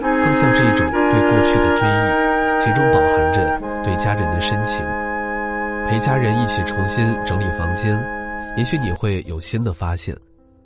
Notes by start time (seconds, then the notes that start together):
0.00 C4 D#4 G#4 G#5
0.90 D4 F4 A#4
1.78 D#4 G5
2.69 D#3
3.58 G#3 C5 G#5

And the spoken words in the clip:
更像是一种对过去的追忆，其中饱含着对家人的深情。陪家人一起重新整理房间，也许你会有新的发现。